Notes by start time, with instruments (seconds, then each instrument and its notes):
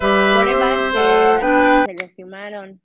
0.00 bassoon G3, clarinet G4, oboe B4, flute E5
0.46 bassoon C4, oboe C5
0.92 bassoon A3, clarinet A4, flute F#5
1.40 bassoon B3, clarinet D4, oboe B4, flute G5